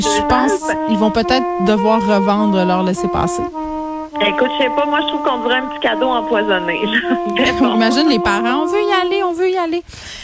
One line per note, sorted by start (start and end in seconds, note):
0.01 0.58 D4
0.58 1.17 D#4
1.19 1.73 F4
1.73 2.31 A#4
2.34 2.92 D#4
2.92 3.50 F4
3.50 4.08 D#4
4.09 5.83 D4
5.87 6.98 D#4
6.98 9.31 F4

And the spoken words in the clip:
je pense Alpes. ils vont peut-être devoir revendre leur laisser-passer. Écoute, je sais pas, moi je trouve qu'on dirait un petit cadeau empoisonné. Mais bon. Imagine les parents, on veut y aller, on veut y aller.